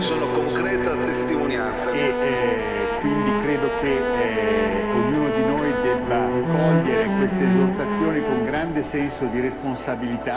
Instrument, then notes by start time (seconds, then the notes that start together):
cello
0.00 B2
1.73 B3
2.58 A#3
3.02 G#3
3.43 A#3
3.86 B3
4.28 A3
4.72 G#3
5.15 A3
5.59 B3
6.02 B2
6.43 E3
6.85 A3
7.06 G3
7.30 F#3
7.73 G#3
8.12 A3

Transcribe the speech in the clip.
sono concreta testimonianza. E eh, quindi credo che eh, ognuno di noi debba cogliere queste esortazioni con grande senso di responsabilità.